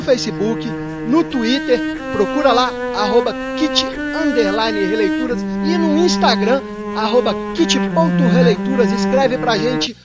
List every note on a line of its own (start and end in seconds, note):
0.00 1.31 D#3
1.31 1.97 D#4
1.98 2.62 C4
2.62 3.27 B3
3.27 3.93 C4
3.95 4.61 D4
4.61 5.27 D#4
5.30 6.58 G3
6.58 7.57 G#3
7.58 7.90 G3
7.90 8.55 F3
8.55 9.21 G3
9.23 9.87 D#3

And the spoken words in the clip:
Facebook, no Twitter, procura lá, arroba kit underline releituras e no Instagram, arroba kit.releituras, escreve pra gente,